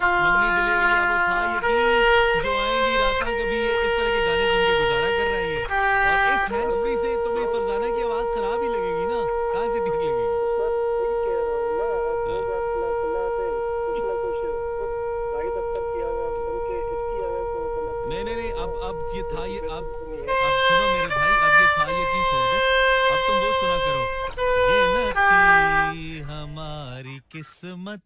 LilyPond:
\new Staff \with { instrumentName = "oboe" } { \time 4/4 \tempo 4 = 74 f'2 ais'4 c''4 | ais'2. g'4 | ais'1~ | ais'1~ |
ais'1~ | ais'1~ | ais'4 c''4 d''4 c''4~ | c''2 b'4 g'4 | }